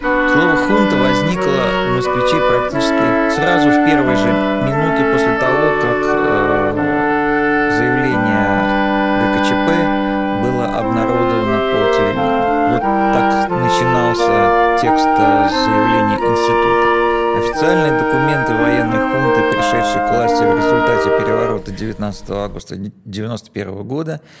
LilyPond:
<<
  \new Staff \with { instrumentName = "flute" } { \time 4/4 \tempo 4 = 89 b'2 cis''4 d''4 | e''4 fis''4 e''2 | d''2 fis''2 | g''1~ |
g''4 e''4 f''4 g''4 | a''4 f''4 g''4 a''4 | ais''2 g''2~ | g''4 f''4. dis''4. | }
  \new Staff \with { instrumentName = "oboe" } { \time 4/4 fis'4 b'4 ais'4 b'4 | a'2 b'4 a'4~ | a'4 fis'4 a'2 | b'1 |
c''2. ais'4 | a'4 d''4 ais'4 c''4 | d''2 ais'2 | c''2 ais'2 | }
  \new Staff \with { instrumentName = "clarinet" } { \time 4/4 d'2 fis'2 | e'4 d'2 cis'4 | fis'2 d'2~ | d'1 |
e'8 f'8 g'4 c'8 d'8 e'4 | f'2 dis'2 | f'2 dis'2~ | dis'2 d'4 g'4 | }
  \new Staff \with { instrumentName = "bassoon" } { \time 4/4 b4 g4 fis4 b4 | cis'4 d'4 g4 a4 | d1 | g1 |
c'4. ais8 a4 g4 | f4 ais4 dis'8 d'8 c'4 | ais2 dis4 dis'8 d'8 | c'8 ais8 gis4 ais4 dis4 | }
>>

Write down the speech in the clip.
Слово «хунта» возникло у москвичей практически сразу в первые же минуты после того, как э, заявление ГКЧП было обнародовано по телевидению. Вот так начинался текст э, заявления института. Официальные документы военной хунты, пришедшей к власти в результате переворота 19 августа 1991 года,